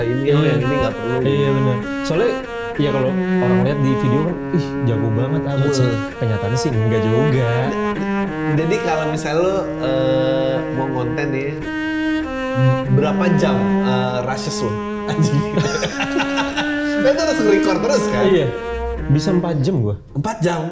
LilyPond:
\new Staff \with { instrumentName = "cello" } { \time 4/4 \tempo 4 = 98 dis'8 cis'8 c'8 ais8 gis4 cis'8 c'8 | ais8 gis8 fis4 gis4 cis4~ | cis4 cis'4 ais4 a4 | ais8 gis8 g8 dis8 ais4 dis4~ |
dis2. dis'4 | c'4 g2 gis4~ | gis2 cis'4 d'4 | dis'4 gis4 ais4 dis4 | }